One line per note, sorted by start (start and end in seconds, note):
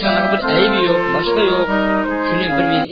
0.00 0.41 G3
0.00 0.40 A#3
0.00 0.41 G4
0.00 0.41 E5
0.40 0.83 A3
0.40 0.81 C4
0.40 0.81 F4
0.40 1.23 C5
0.83 1.24 F3
0.83 1.65 F4
0.83 1.25 A4
1.24 1.44 A#3
1.24 2.08 A#4
1.24 1.66 C#5
1.44 1.65 G#3
1.65 2.06 G3
1.65 2.47 D#4
1.65 2.03 D#5
2.03 2.47 G#3
2.03 2.85 G#4
2.03 2.44 C5
2.47 2.85 C#3
2.47 2.67 C#4
2.47 2.85 F5
2.69 2.85 C4